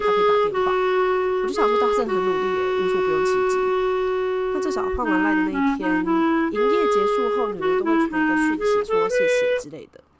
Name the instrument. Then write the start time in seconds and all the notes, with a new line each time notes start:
clarinet
0.00 G#4
0.51 F#4
1.53 G#4
2.05 F#4
5.01 D#4
5.50 C#4
5.79 D#4
6.03 E4
6.52 G#4
7.58 F#4
7.82 E4
8.08 D#4
8.57 G#4
8.87 A4
9.10 B4